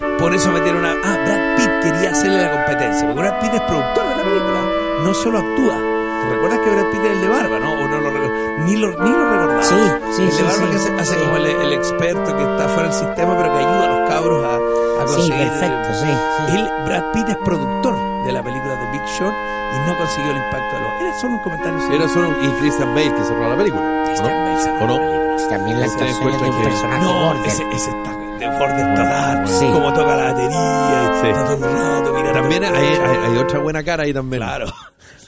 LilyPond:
<<
  \new Staff \with { instrumentName = "flute" } { \time 4/4 \tempo 4 = 57 d''4 e''4 fis''4 e''4 | d''4 cis''2.~ | cis''8 d''4 cis''4 d''4 e''8~ | e''8 f''4 d''4 g''4.~ |
g''8 ais''4 gis''2~ gis''8~ | gis''2~ gis''8 g''4.~ | g''8 gis''2~ gis''8 f''4 | fis''4 f''8 dis''8 cis''4 c''4 | }
  \new Staff \with { instrumentName = "oboe" } { \time 4/4 a'2. b'4~ | b'4 a'2.~ | a'8 f'8 g'8 a'2 ais'8~ | ais'8 c''4 ais'2~ ais'8~ |
ais'4. c''2~ c''8~ | c''8 cis''4 ais'2~ ais'8~ | ais'8 c''2~ c''8 gis'4 | ais'4 c''4 f'8 g'8 a'4 | }
  \new Staff \with { instrumentName = "clarinet" } { \time 4/4 fis'4 e'4 d'4 b4 | e'1~ | e'8 d'4 e'4 f'4 g'8~ | g'8 f'2 dis'4.~ |
dis'1~ | dis'8 f'2 dis'4.~ | dis'2. cis'4~ | cis'4 c'4 cis'8 dis'8 f'4 | }
  \new Staff \with { instrumentName = "bassoon" } { \time 4/4 d'4 cis'4 d'4 gis4 | fis8 gis8 a2.~ | a8 ais4 a8 g8 f4 g8~ | g8 a4 ais4 dis'4.~ |
dis'8 g4 gis2~ gis8~ | gis8 cis'4 d'4 dis'4 dis8~ | dis8 gis2~ gis8 cis'4 | ais4 a4 ais4 f4 | }
>>